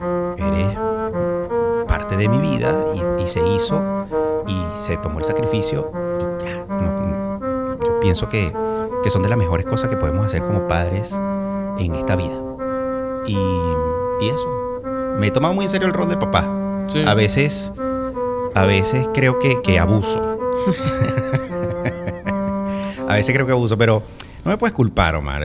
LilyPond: \new Staff \with { instrumentName = "bassoon" } { \time 4/4 \tempo 4 = 81 f8 g8 a8 f8 ais8 gis8 g8 dis8 | f8 ais8 g8 dis8 gis4 dis4 | f4 g4 c'8 ais8 gis8 a8 | b4 c'4 f4 g4 |
c4 c'4 b2 | c'4 g2. | c'8 b8 a4 b8 g8 a8 b8 | c'4 f4 g4 c4 | }